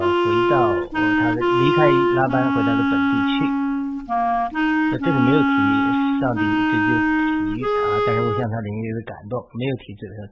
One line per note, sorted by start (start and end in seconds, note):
0.00 0.86 F4
0.92 1.37 D#4
1.37 2.25 F4
2.25 4.05 C#4
4.05 4.51 A#3
4.51 4.96 D#4
4.99 6.32 C#4
6.32 7.56 D#4
7.59 8.44 G#4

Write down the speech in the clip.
回到呃他的离开拉班，回到的本地去。那这里没有提上帝直接提他，但是我向他灵里的感动，没有提这个